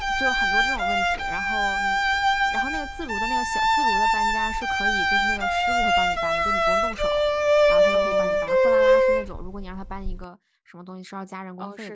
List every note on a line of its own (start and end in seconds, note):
0.00 0.77 G5
0.78 1.17 F5
1.18 3.08 G5
3.08 4.61 A5
4.61 5.38 G5
5.40 6.16 F5
6.16 6.93 E5
6.97 8.47 D5
8.47 9.24 C5